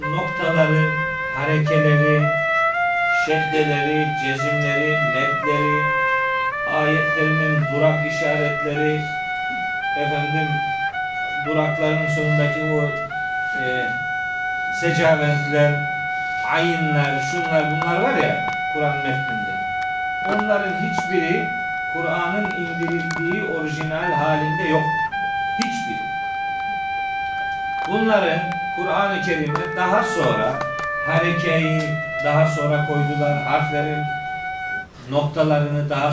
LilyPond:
\new Staff \with { instrumentName = "trumpet" } { \time 4/4 \tempo 4 = 55 c''4. d''8 e''8 f''8 g''4 | e''4 c''4 d''4 e''4 | fis''4 g''4 fis''8 e''4. | fis''1~ |
fis''1~ | fis''2 a''4 g''4~ | g''2. a'4 | d''4 e''4 fis''2 | }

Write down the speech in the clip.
noktaları, harekeleri, şeddeleri, cezimleri, medleri, ayetlerinin durak işaretleri, efendim durakların sonundaki o e, secaventler, ayinler, şunlar bunlar var ya Kur'an metninde. Onların hiçbiri Kur'an'ın indirildiği orijinal halinde yok. Hiçbiri. Bunların Kur'an-ı Kerim'e daha sonra harekeyi daha sonra koydular, harflerin noktalarını daha